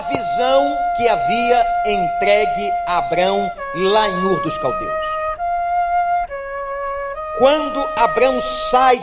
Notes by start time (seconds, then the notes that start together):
0.00 F5
3.57 C#5
4.45 D#5
5.37 F5
6.28 C#5
7.14 D#5